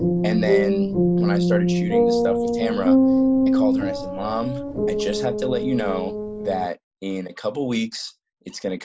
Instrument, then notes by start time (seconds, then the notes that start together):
tuba
0.00 F3
0.45 G3
0.94 F3
1.89 A#3
2.84 C4
3.79 C#4
4.77 G#3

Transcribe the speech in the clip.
And then when I started shooting the stuff with Tamara, I called her and I said, Mom, I just have to let you know that in a couple weeks, it's going to